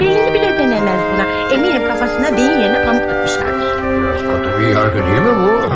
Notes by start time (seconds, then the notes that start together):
0.00 D#3 D#4 G4 G5
0.77 G#3 C5 F5
1.53 A#3 D4 A#4
1.93 G#4
2.28 G4 G5
2.34 B3
3.07 F5
3.44 C4 E5
3.81 D5
4.18 E5
4.95 F#3 A4 D5